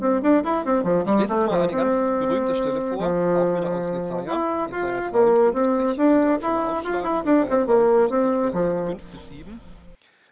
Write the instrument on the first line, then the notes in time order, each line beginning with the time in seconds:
bassoon
0.00 C4
0.22 D4
0.43 E4
0.65 C4
0.83 F3
1.05 G3
1.28 A3
1.50 F3
1.71 C4
2.99 F3
4.26 E4
4.71 F4
5.12 A#3
5.53 C4
5.97 D4
6.41 E4
6.83 F4
7.03 E4
7.24 D4
7.49 C4
7.66 A#3
8.09 C4
8.53 F3